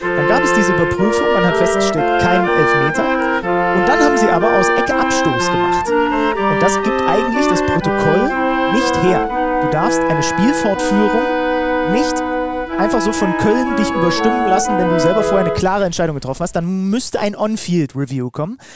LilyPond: <<
  \new Staff \with { instrumentName = "flute" } { \time 4/4 \tempo 4 = 123 c''2 d''4 e''4 | f''4 g''2 f''4~ | f''4 g''2 a''4 | ais''2 a''2 |
g''2 fis''2 | gis''2 fis''2~ | fis''2 gis''2~ | gis''4 fis''4. e''4. | }
  \new Staff \with { instrumentName = "oboe" } { \time 4/4 a'2 ais'2 | c''4 d''4 c''8 ais'8 a'4~ | a'4 d''4 c''2 | ais'8 c''8 d''4 dis''4 d''8 c''8 |
b'4 c''2 b'4~ | b'1~ | b'1 | cis''2 b'2 | }
  \new Staff \with { instrumentName = "clarinet" } { \time 4/4 f'2. g'4 | f'2 e'4 f'4~ | f'2 e'4 f'4 | d'4 g'2 fis'4 |
g'4 e'2 dis'4 | e'2 dis'2~ | dis'2 e'2~ | e'2 dis'4 gis'4 | }
  \new Staff \with { instrumentName = "bassoon" } { \time 4/4 f2 ais4 a8 g8 | a4 ais4 c'4 f4 | a4 ais4 c'4 f4 | ais8 a8 g4 c'4 d'4 |
g4 c'4 b8 a8 b4 | e2 b2~ | b2 e'4 dis'4 | cis'8 b8 a4 b4 e4 | }
>>